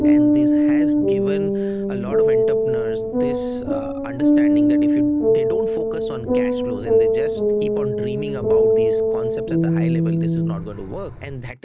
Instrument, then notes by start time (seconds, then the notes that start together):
tuba
0.00 D4
1.01 G3
2.10 A3
3.12 B3
3.66 C#4
4.18 D4
5.20 A3
6.27 B3
6.85 A3
7.35 G#3
8.42 A3
9.47 E3